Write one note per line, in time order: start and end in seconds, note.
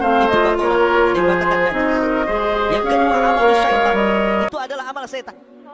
0.00 0.57 A3
0.00 0.30 C4
0.00 0.56 C5
0.00 0.28 F5
0.28 1.70 F4
0.28 0.56 D#5
0.59 1.16 A#3
0.59 1.15 A#4
0.59 1.15 C#5
1.15 1.71 F3
1.15 1.99 G#4
1.15 1.71 C5
1.70 2.27 C4
1.70 2.26 D#4
1.70 2.84 D#5
2.01 2.25 A#4
2.25 2.82 G#3
2.25 3.38 G#4
2.25 2.81 C5
2.82 3.10 C#4
2.82 4.48 C#5
2.82 3.95 F5
3.11 3.39 C4
3.38 3.67 A#3
3.38 4.48 A#4
3.70 3.92 G#3
3.92 4.48 G3
3.92 4.48 D#5